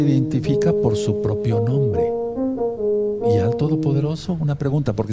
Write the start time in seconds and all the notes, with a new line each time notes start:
0.00 D#3
0.44 G#3
1.50 A#3
1.70 G#3
1.93 A#3
2.35 C4
2.57 A#3
2.77 G#3
3.20 A#3
3.62 D#3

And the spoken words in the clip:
identifica por su propio nombre. Y al Todopoderoso, una pregunta, porque